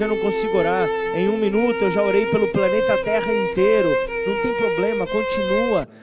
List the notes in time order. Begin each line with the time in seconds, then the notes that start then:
0.00 A4
1.52 A#4
2.54 C5
3.03 A#4
3.56 C5
4.07 A#4
5.05 C5